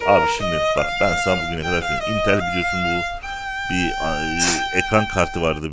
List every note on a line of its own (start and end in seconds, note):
0.00 0.38 A#4
0.40 0.77 D#5
0.77 1.57 F5
1.62 1.81 G5
1.81 1.99 F5
1.99 2.39 D#5
2.40 3.20 F5
3.22 5.59 G5